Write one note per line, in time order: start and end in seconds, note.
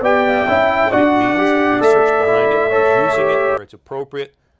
0.00 0.45 B3
0.00 0.47 G4
0.00 0.47 D5
0.00 0.92 G5
0.47 0.92 C#4
0.47 0.91 E4
0.47 0.91 E5
0.91 1.80 D4
0.91 1.36 F#4
0.91 2.69 D5
0.91 1.81 F#5
1.37 1.80 G4
1.80 3.57 A3
1.80 2.25 A4
1.80 3.57 E5
2.26 2.71 E4
2.69 3.15 A4
2.69 3.57 C#5
3.16 3.57 G4